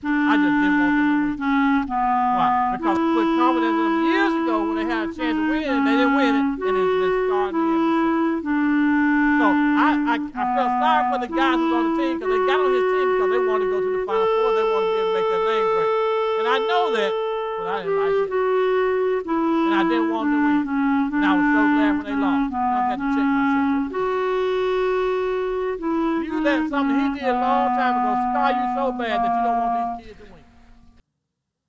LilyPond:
\new Staff \with { instrumentName = "clarinet" } { \time 4/4 \tempo 4 = 64 d'4. cis'8 b4 e'4~ | e'4. dis'8 cis'4 fis'4 | e'4 d'2 b4 | e'4 fis'2 a'4~ |
a'2. g'8 fis'8~ | fis'8 e'4 d'8 cis'8 d'4 cis'8 | b8 cis'4 fis'2 e'8 | dis'8 cis'8 b2 ais4 | }